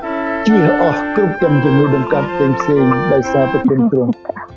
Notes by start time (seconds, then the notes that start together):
0.00 C#4 E4 A4 E5
0.46 D4 F#5
0.92 G5
1.38 C4 E4 C5
1.60 A#3
1.85 A3 F4 A5
2.08 G3 A#4
2.27 F3 C5
2.51 A4
2.74 A#3 D5 G5
3.20 C4 E4 C5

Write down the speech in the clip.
ជៀសអស់គ្រប់ទាំងជំងឺដំកាត់ផ្សេងផ្សេងដោយសារប្រគុណទ្រង់